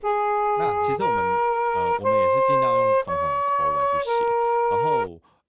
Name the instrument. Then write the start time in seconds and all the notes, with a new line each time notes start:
saxophone
0.02 G#4
0.98 A#4
2.02 C5
3.05 C#5
4.04 A#4